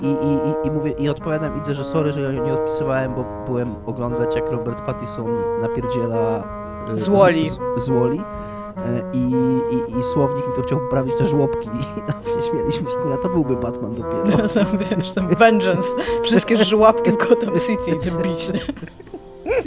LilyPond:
\new Staff \with { instrumentName = "bassoon" } { \time 4/4 \tempo 4 = 103 dis2 gis4 cis4 | dis4 gis,2 dis4 | gis4 ais4 b8 ais8 gis4 | fis4 b8 ais8 gis4 fis4 |
ais4 b2 ais4 | gis4 ais4 b4 b,4 | e4 fis4 gis8 ais8 b8 ais8 | gis4 ais4 b4 e4 | }